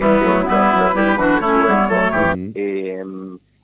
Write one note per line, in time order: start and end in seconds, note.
0.00 0.23 E3
0.00 0.23 G3
0.00 0.45 B3
0.00 0.49 E4
0.23 0.47 F#3
0.23 0.44 A3
0.44 0.91 B3
0.44 0.95 E4
0.44 1.40 B4
0.50 0.73 G3
0.74 0.94 F#3
0.93 1.17 G3
0.93 1.17 E4
0.93 1.18 G4
1.17 1.39 E3
1.17 1.41 D4
1.17 1.41 F#4
1.39 1.63 A3
1.39 1.67 C#4
1.39 1.88 E4
1.39 2.34 C#5
1.67 1.90 G3
1.67 1.89 B3
1.88 2.13 F#3
1.88 2.35 A3
1.88 2.11 A4
2.11 2.35 E3
2.11 2.35 G4